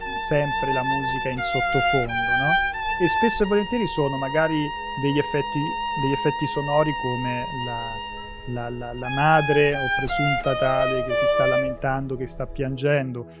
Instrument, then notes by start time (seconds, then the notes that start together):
violin
0.00 A5
1.37 F5
2.08 G5
2.73 A5
3.43 A#5
9.03 G#5
9.72 G5
10.08 F5
10.43 D#5
11.09 D5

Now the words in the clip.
sempre la musica in sottofondo, no? E spesso e volentieri sono magari degli effetti, degli effetti sonori come la, la- la- la madre o presunta tale che si sta lamentando, che sta piangendo.